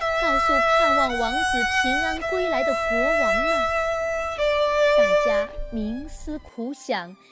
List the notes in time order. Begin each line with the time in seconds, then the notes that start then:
0.00 E5
1.09 F#5
2.21 E5
4.38 D5